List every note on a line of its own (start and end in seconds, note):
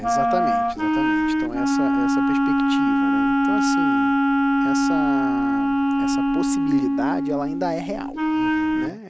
0.00 0.74 A#3
0.75 1.49 D#4
1.50 8.14 C#4
8.14 8.88 D#4